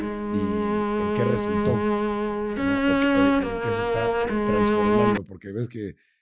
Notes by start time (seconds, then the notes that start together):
0.00 G#3
2.56 C#4
3.42 A#3
4.29 G#3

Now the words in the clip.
y en qué resultó? ¿no? O, o, en qué se está transformando, porque ves que